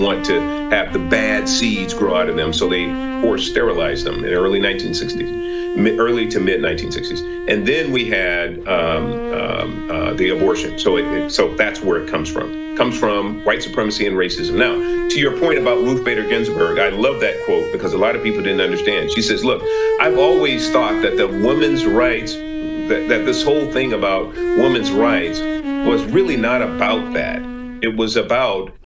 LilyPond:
\new Staff \with { instrumentName = "viola" } { \time 4/4 \tempo 4 = 69 d'4 c'4 ais4 c'4 | f'1~ | f'2 ais4 dis'4~ | dis'8 d'8 dis'2.~ |
dis'8 f'4 fis'4 gis'4 ais'8~ | ais'8 gis'2 a'8 fis'8 dis'8 | e'16 fis'16 e'4 dis'2~ dis'8 | f'8 cis'8 dis'8 cis'8 b2 | }